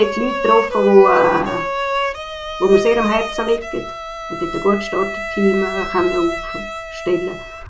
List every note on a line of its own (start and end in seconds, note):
0.00 0.70 C#5
0.70 1.43 B4
1.45 2.14 C#5
2.14 3.60 D#5
3.61 7.64 E5